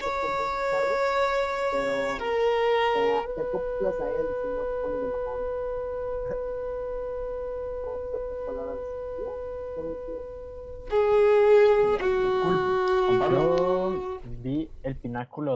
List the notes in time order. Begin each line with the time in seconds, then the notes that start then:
0.00 C#5
2.18 A#4
3.25 B4
10.90 G#4
12.00 F#4